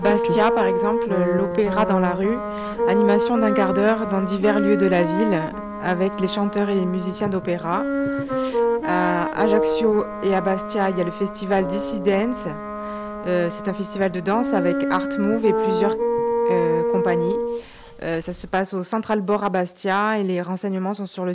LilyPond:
\new Staff \with { instrumentName = "bassoon" } { \time 4/4 \tempo 4 = 109 ais2 f4 fis4 | gis4 ais4 c'4 gis4 | cis'4 dis'4 gis2~ | gis2 cis'4 c'8 ais8 |
dis'4 dis4 gis2~ | gis4 cis4 gis2~ | gis2 cis'2 | a4 ais2. | }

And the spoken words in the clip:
Bastia, par exemple, l'opéra dans la rue, animation d'un quart d'heure dans divers lieux de la ville avec les chanteurs et les musiciens d'opéra. À Ajaccio et à Bastia, il y a le festival Dissidence. Euh, c'est un festival de danse avec Art Move et plusieurs euh, compagnies. Euh, ça se passe au Central Bord à Bastia et les renseignements sont sur le